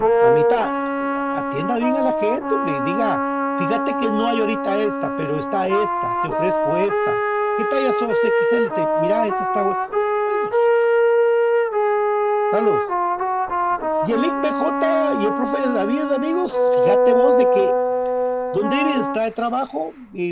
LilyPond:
\new Staff \with { instrumentName = "trombone" } { \time 4/4 \tempo 4 = 100 ais4 cis'2 dis'4 | cis'1~ | cis'4. f'4 dis'4 gis'8~ | gis'4. ais'4 dis'4 fis'8~ |
fis'8 gis'4 ais'2 gis'8~ | gis'4. f'8 fis'8 f'8 dis'8 cis'8~ | cis'2.~ cis'8 b8~ | b2. cis'4 | }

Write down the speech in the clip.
Mamita, atienda bien a la gente, hombre, y diga, fíjate que no hay ahorita esta, pero está esta, te ofrezco esta. ¿Qué talla sos XL? Te, mira, esta está buena. Y el BJ y el profe David, amigos, fíjate vos de que Don David está de trabajo y